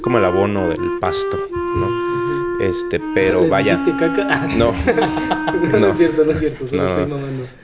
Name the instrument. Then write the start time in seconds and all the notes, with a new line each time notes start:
clarinet
0.00 F4
0.51 D#4
0.75 F4
1.00 G4
1.48 F4
2.95 D#4
3.44 C#4
4.87 D#4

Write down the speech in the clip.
como el abono del pasto, ¿no? Ujú. Este, pero ¿Les vaya, caca? no, no, No. es cierto, no es cierto, solo No, estoy mamando.